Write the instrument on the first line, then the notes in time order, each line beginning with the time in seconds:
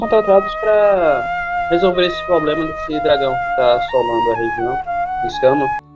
flute
0.00 D#5
0.96 F5
1.92 D#5
2.91 F5
3.88 A#5
4.35 G#5
4.58 F#5
4.85 F5
5.05 F#5
5.31 G#5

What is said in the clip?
contratados para resolver esse problema desse dragão que está assolando a região de Escama.